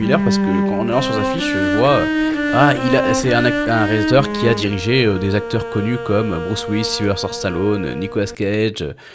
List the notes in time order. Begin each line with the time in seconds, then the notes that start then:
0.01 G3
0.92 C4
1.38 D4
1.87 D#4
2.33 D4
2.76 C4
3.27 D4
3.69 D#4
4.17 G#3
4.68 A#3